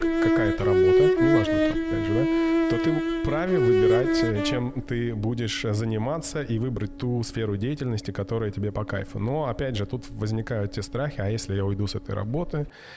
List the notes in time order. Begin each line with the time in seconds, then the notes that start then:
0.01 E4
0.59 F#4
1.15 E4
1.44 D#4
1.73 E4
3.48 F#4
4.03 E4
4.35 D4
4.59 C#4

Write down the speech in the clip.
какая-то работа, неважно там, опять же, да, то ты праве выбирать, э, чем ты будешь заниматься и выбрать ту сферу деятельности, которая тебе по кайфу. Но, опять же, тут возникают те страхи, а если я уйду с этой работы,